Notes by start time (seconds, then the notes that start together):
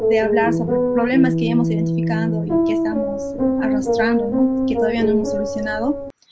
0.00 A3
0.21 G#3
0.43 E3
0.67 B3
1.12 E3
2.50 E4
2.92 C#4
3.38 C4
3.86 A#3
4.31 C4
4.75 A#3
5.00 G#3
5.23 C#4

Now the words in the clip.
hablar sobre problemas que ya hemos identificado y que estamos eh, arrastrando, ¿no? que todavía no hemos solucionado,